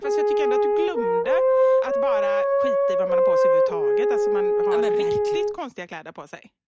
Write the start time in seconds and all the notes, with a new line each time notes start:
0.01 G#4
0.94 A#4
1.25 C5
1.85 C#5
3.08 C5
3.69 G#4